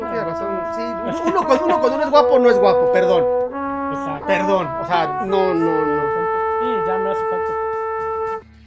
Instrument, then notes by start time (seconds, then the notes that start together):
trombone
0.00 E4
1.42 D#4
2.12 B3
3.50 C#4
4.23 D4
4.59 E4
4.92 F#4
5.27 G#4
5.60 A4